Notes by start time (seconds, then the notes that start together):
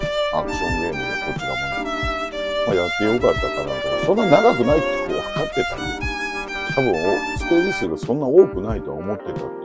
0.00 D5
0.47 A5
0.91 G5
1.38 F5
1.84 E5
2.32 D5
2.73 F5
3.20 E5
3.67 D5
4.16 F5
4.62 C#5
5.09 D#5
5.52 F5
5.77 F#5
6.00 G#5
6.47 G5
6.93 A5
7.39 G5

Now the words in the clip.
アクションゲームでこちらもね、まあやってよかったかなとか、そんな長くないって分かってたんで、多分ステージ数がそんな多くないとは思ってたってい